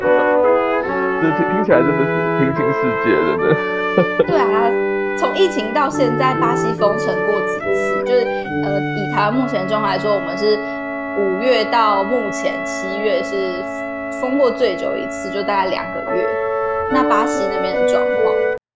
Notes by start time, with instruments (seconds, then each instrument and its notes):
0.00 tuba B3, trombone B3, horn D4, trumpet F#4
0.43 horn E4, trumpet G#4
0.82 tuba F#3, trombone C#4, horn F#4, trumpet A4
1.26 trombone D4
1.68 tuba E3, trombone E4, horn G#4, trumpet B4
2.55 tuba A3, horn A4, trumpet C5
3.37 tuba F#3, trombone D4, trumpet D5
4.19 tuba G3, horn G4, trumpet B4
5.90 tuba D3, horn F#4, trumpet A4
6.33 tuba E3, horn G4
6.76 tuba F#3, horn A4, trumpet D5
7.60 tuba G3, horn B4, trumpet E5
8.05 trumpet F#5
8.25 trumpet G5
8.44 tuba D3, horn A4, trumpet F#5
9.27 tuba A3, trombone C#4, trumpet E5
16.03 trombone A4, horn C#5
16.89 tuba D4, horn D5, trumpet F#5
17.34 tuba C#4
17.72 tuba B3, trombone B4
18.15 tuba A3